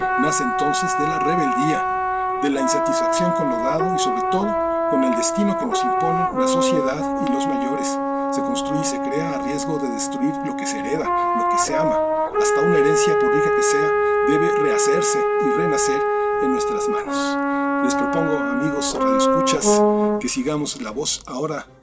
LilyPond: \new Staff \with { instrumentName = "trombone" } { \time 4/4 \tempo 4 = 95 fis'1 | e'2 fis'4 e'4~ | e'4 fis'4 c'4 cis'4~ | cis'1~ |
cis'4. f'4 dis'4 gis'8~ | gis'1~ | gis'2. cis'4~ | cis'2 c'4 gis4 | }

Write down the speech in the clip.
nace entonces de la rebeldía, de la insatisfacción con lo dado y sobre todo con el destino que nos imponen la sociedad y los mayores. Se construye y se crea a riesgo de destruir lo que se hereda, lo que se ama. Hasta una herencia, por rica que sea, debe rehacerse y renacer en nuestras manos. Les propongo, amigos radioescuchas, que sigamos la voz ahora